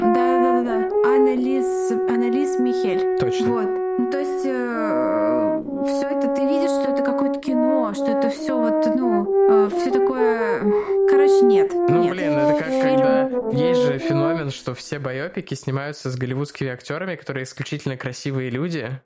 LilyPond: \new Staff \with { instrumentName = "horn" } { \time 4/4 \tempo 4 = 133 f'4. fis'8 gis'4 fis'4~ | fis'1~ | fis'2~ fis'8 dis'4.~ | dis'8 cis'2.~ cis'8~ |
cis'8 dis'4 cis'4 dis'4. | f'8 g'4 f'8 g'8 a'8 ais'8 gis'8 | g'2 f'4 d'4 | c'4. b16 a16 b4 e'4 | }